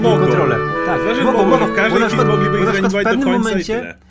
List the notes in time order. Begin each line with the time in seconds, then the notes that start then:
0.00 D3 F#4 A4 D5
0.68 G#3 E4 B4
1.36 A3 C#5
1.73 F#4 A4
1.92 G4
2.09 D3 F#4 D5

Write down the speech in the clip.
mogą. kontrolę. Tak, To jest ważne, że mogą, że w każdej na chwili mogliby ich zreanimować do końca momencie,